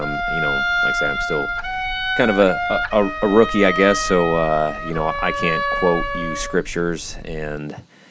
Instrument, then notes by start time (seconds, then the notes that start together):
oboe
0.00 F5
1.63 F#5
2.46 F5
2.89 D#5
4.93 C#5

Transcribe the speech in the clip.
I'm, you know, like I said, I'm still kind of a, a, a rookie, I guess. So, uh, you know, I can't quote you scriptures and